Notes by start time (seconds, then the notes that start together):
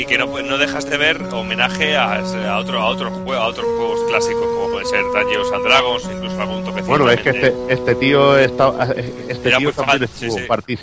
0.00 C#3
1.18 F#3
3.59 A#3
4.79 B3
6.02 F#3
7.21 B2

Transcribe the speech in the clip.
y que no, no dejas de ver homenaje a, a otro a otros juegos a otros juegos clásicos como puede ser Dungeons and Dragons incluso algún toquecito Bueno, es que este, este tío está, este tío también fan, estuvo sí.